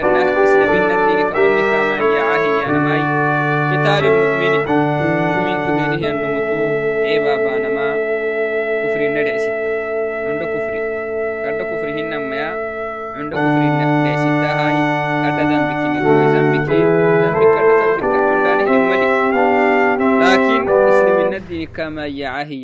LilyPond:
<<
  \new Staff \with { instrumentName = "trumpet" } { \time 4/4 \tempo 4 = 90 d''2 e''4 cis''4 | d''2 e''4 fis''4~ | fis''4 e''2.~ | e''1~ |
e''1 | fis''1~ | fis''4 b'4 c''4 d''4 | e''4 f''4 e''4 d''4 | }
  \new Staff \with { instrumentName = "horn" } { \time 4/4 fis'8 g'8 a'4 ais'4 a'4~ | a'1~ | a'1~ | a'1~ |
a'1~ | a'1 | fis'4 gis'4 a'4 g'4~ | g'1 | }
  \new Staff \with { instrumentName = "trombone" } { \time 4/4 d'2 g'4 e'4 | fis'2 cis'4 d'4~ | d'4 cis'2.~ | cis'1~ |
cis'1 | d'1 | a4 e'2 d'4 | c'4 d'4 c'4 b4 | }
  \new Staff \with { instrumentName = "tuba" } { \time 4/4 b4 fis4 g4 a4 | d2 a4 d8 e8 | fis8 d8 a2.~ | a1~ |
a1 | d2. d'4 | d4 e4 a4 b4 | c'4 b4 c'4 g4 | }
>>